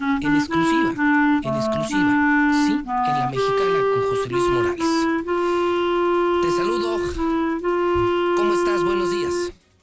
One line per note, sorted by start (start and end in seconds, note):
0.00 0.21 C#4
0.21 0.45 D4
0.48 0.95 E4
0.95 1.42 D4
1.42 1.89 A3
1.89 2.84 D4
2.84 3.32 B3
3.33 4.28 G4
4.29 4.76 F4
4.76 5.23 E4
5.24 7.14 F4
7.14 7.60 E4
7.60 9.51 F4